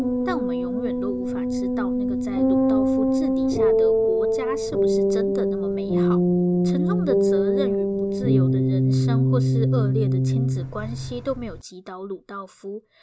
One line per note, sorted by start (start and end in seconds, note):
0.00 2.35 B3
2.35 3.52 C4
3.54 4.72 A3
4.72 5.88 G3
5.88 7.06 F3
7.06 8.23 G3
8.23 10.58 C3